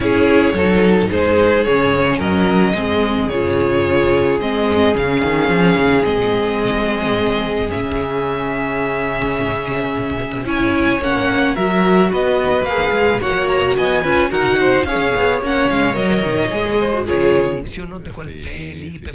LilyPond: <<
  \new Staff \with { instrumentName = "violin" } { \time 4/4 \tempo 4 = 109 cis''2 c''4 cis''4 | dis''2 cis''2 | dis''4 f''2 dis''4~ | dis''2 e''2~ |
e''2. gis''4 | fis''4 e''4 dis''4 f''4 | fis''8 ais''8 gis''4 fis''4 f''4 | fis''8 f''8 dis''2 cis''4 | }
  \new Staff \with { instrumentName = "violin" } { \time 4/4 gis'4 a'4 gis'2 | ais'4 gis'2.~ | gis'1~ | gis'1~ |
gis'2. cis''4~ | cis''4 ais'4 b'2 | cis''4 dis''8 b'8 ais'8 c''8 cis''4~ | cis''2~ cis''8 c''8 gis'4 | }
  \new Staff \with { instrumentName = "viola" } { \time 4/4 e'4 dis'2 cis'4~ | cis'4 c'4 f'2 | c'4 cis'2 c'4~ | c'2 cis'2~ |
cis'2. e'4 | cis'4 fis'2 gis'4 | fis'4. f'8 fis'4 gis'4 | cis'4 ais'4 gis'8. fis'16 f'4 | }
  \new Staff \with { instrumentName = "cello" } { \time 4/4 cis'4 fis4 gis4 cis4 | fis4 gis4 cis2 | gis4 cis8 dis8 f8 cis8 gis4~ | gis2 cis2~ |
cis2. cis'4 | ais4 fis4 b4 ais8 gis8 | ais4 b8 cis'8 dis'4 cis'8 b8 | ais8 gis8 fis8 dis8 gis4 cis4 | }
>>